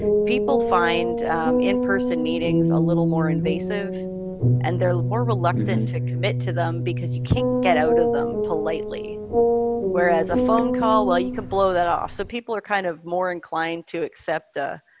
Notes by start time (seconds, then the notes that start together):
0.00 G#3
0.47 A#3
1.44 B3
2.44 E3
3.42 F#3
4.41 B2
7.34 B3
7.84 A#3
8.32 G#3
9.32 A#3
9.80 F#3
10.32 B3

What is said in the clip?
People find um, in-person meetings a little more invasive and they're more reluctant mm-hmm. to commit to them because you can't get out of them politely. Whereas a phone call, well, you can blow that off. So people are kind of more inclined to accept a,